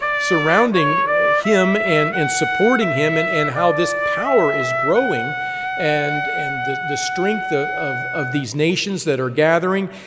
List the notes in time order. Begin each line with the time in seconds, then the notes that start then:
0.00 D5
0.72 C#5
1.06 D5
1.43 E5
2.12 F#5
2.80 E5
3.55 D5
4.24 E5
4.94 F#5